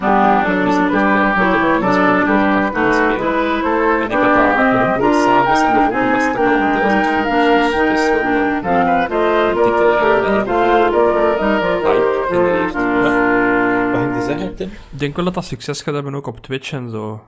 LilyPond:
<<
  \new Staff \with { instrumentName = "flute" } { \time 4/4 \tempo 4 = 132 g'4 a'4 b'4 cis''4 | d''4 b'2. | c''4 d''4 dis''4 ais''4 | g''4 gis''4 g''2 |
f''4 g''2 f''4 | dis''4 d''4. dis''8 f''4 | d''4 dis''8 d''8 c''2 | ais'1 | }
  \new Staff \with { instrumentName = "oboe" } { \time 4/4 d'2 g'2 | a'4 g'4 fis'4 b'4 | a'4 g'2 ais'4~ | ais'4 gis'4 ais'2~ |
ais'2. a'8 b'8 | c''4 ais'2 c''4 | ais'2. a'4 | f'1 | }
  \new Staff \with { instrumentName = "clarinet" } { \time 4/4 b4 d'2 e'4 | d'2 dis'4 e'4~ | e'4 d'4 c'4 f'4 | dis'8 d'8 dis'4 d'4 dis'4 |
d'4 dis'4 d'4 c'4 | f'2 g'4 f'4~ | f'4 dis'8 f'8 g'4 f'8 dis'8 | d'1 | }
  \new Staff \with { instrumentName = "bassoon" } { \time 4/4 g4 fis4 g4 fis8 e8 | fis4 g4 a4 gis4 | a4 b4 c'4 d'4 | dis'4 c'4 ais8 gis8 g8 gis8 |
ais4 dis2 f4 | a4 ais4 a8 g8 a4 | ais8 a8 g8 f8 dis4 f4 | ais,1 | }
>>